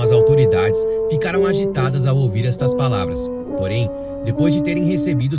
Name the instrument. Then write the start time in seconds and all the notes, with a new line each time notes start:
tuba
0.00 A3
1.31 G3
1.76 F#3
2.58 B3
3.49 C#4
4.35 D4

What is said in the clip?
as autoridades ficaram agitadas ao ouvir estas palavras. Porém, depois de terem recebido